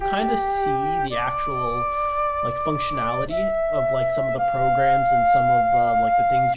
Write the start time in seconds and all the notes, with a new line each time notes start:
0.00 G4
1.09 D5
3.28 E5
4.37 F5